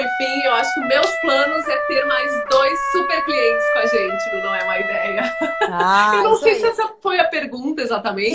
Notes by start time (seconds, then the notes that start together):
0.00 F#5
0.81 E5
1.64 D5
2.47 C#5
3.28 D5
4.08 E5